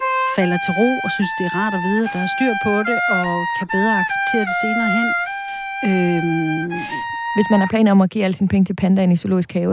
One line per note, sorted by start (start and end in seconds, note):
0.00 0.39 C5
0.40 1.21 G5
1.21 2.02 A5
2.04 2.84 G5
2.84 3.23 F5
3.23 3.64 A#5
3.68 4.09 A5
4.09 4.46 G5
4.46 5.26 F5
5.26 6.67 G5
6.69 6.89 G#5
6.89 7.70 A#5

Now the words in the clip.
falder til ro og synes, det er rart at vide, at der er styr på det, og kan bedre acceptere det senere hen. Øhm, Hvis man har planer om at give alle sine penge til pandaen i zoologisk have